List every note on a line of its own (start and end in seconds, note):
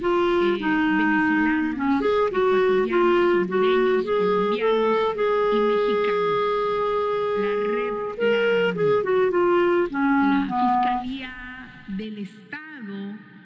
0.00 0.57 F4
0.59 1.73 D#4
1.75 2.01 C#4
2.01 2.29 G#4
2.31 2.88 F#4
2.88 3.45 F4
3.48 4.03 F#4
4.03 4.58 G#4
4.58 5.15 A4
5.15 8.15 G#4
8.17 8.74 A#4
8.75 9.03 G#4
9.03 9.30 F#4
9.30 9.87 F4
9.90 10.46 C#4
10.46 11.03 B3